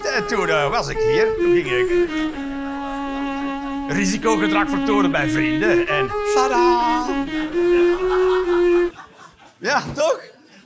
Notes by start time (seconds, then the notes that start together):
0.00 G#4
0.94 A4
1.38 F4
1.65 F#4
1.88 F4
2.08 D#4
2.34 C#4
4.22 D#4
4.65 C#4
5.18 D#4
5.63 F4
5.87 G4
6.09 G#4
6.54 F4
6.80 D#4
7.04 C#4
7.27 D#4
7.53 F4
7.97 F#4
8.44 F4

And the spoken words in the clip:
En toen eh, was ik hier. Toen ging ik risicogedrag vertonen bij vrienden. En tada! Ja, toch?